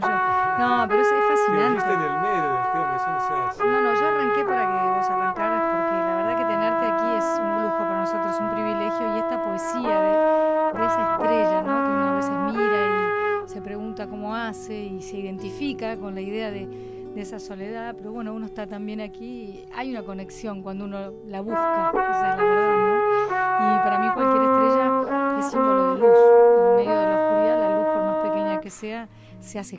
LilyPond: \new Staff \with { instrumentName = "trombone" } { \time 4/4 \tempo 4 = 67 fis'4 gis'4 fis'2 | gis'4 fis'4 e'2~ | e'2. dis'4 | e'8 dis'8 cis'4 gis'4 fis'4~ |
fis'1~ | fis'1 | e'8 fis'8 gis'4 fis'4 c'4 | cis'8 c'8 ais4 dis'2 | }